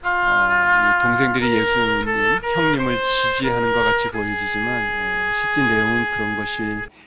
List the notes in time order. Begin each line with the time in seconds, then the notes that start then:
0.03 F4
1.39 A#4
2.05 A4
2.42 A#4
2.77 C5
3.43 A#4
4.12 G#4